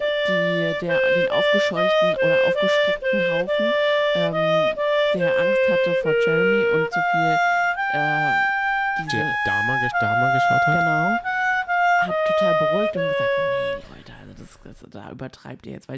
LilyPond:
\new Staff \with { instrumentName = "clarinet" } { \time 4/4 \tempo 4 = 139 d''2 c''4 d''4 | dis''4 c''4 d''4 c''4 | d''2 dis''4 d''4 | c''2 ais'2 |
f''2 g''2~ | g''4 gis''2 f''4~ | f''2 fis''4 f''4 | dis''2 cis''2 | }